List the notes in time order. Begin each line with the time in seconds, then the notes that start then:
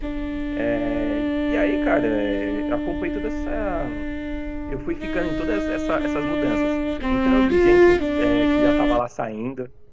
0.01 D4
5.00 D#4
5.99 D4
7.01 C4
7.50 F4
8.00 D4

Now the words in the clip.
Uhum. É, e aí, cara, é, eu acompanhei toda essa. Eu fui ficando em todas essa- essas mudanças. Então eu vi gente é, que já tava lá saindo,